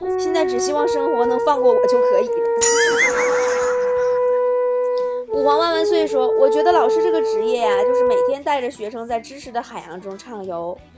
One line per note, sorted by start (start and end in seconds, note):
0.01 0.75 F#4
0.75 1.51 A#4
1.54 2.26 B4
2.26 3.02 A#4
3.04 5.28 B4
5.28 5.66 A4
5.69 6.07 G#4
6.07 7.58 A4
7.58 8.32 B4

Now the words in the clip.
现在只希望生活能放过我就可以了。五皇万万岁说：“我觉得老师这个职业呀，就是每天带着学生在知识的海洋中畅游，